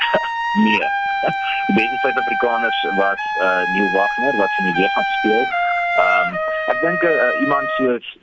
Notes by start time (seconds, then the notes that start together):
0.00 A#5
0.80 G5
3.17 G#5
4.74 G5
5.51 F5
6.32 D#5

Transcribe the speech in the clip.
nee. Die beste Suid-Afrikaners was uh Neil Wagner wat vir die gaan speel. Ehm um, ek dink uh, iemand soos